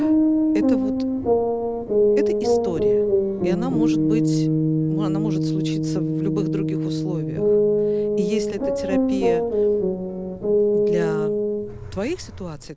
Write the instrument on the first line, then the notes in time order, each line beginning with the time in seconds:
tuba
0.00 D#4
0.61 C4
1.25 A#3
1.88 G#3
2.43 A#3
2.77 G#3
3.08 G3
3.40 F3
3.70 D#3
7.36 G#3
8.60 C#4
8.90 C4
9.21 A#3
9.50 G#3
9.80 F#3
10.42 G#3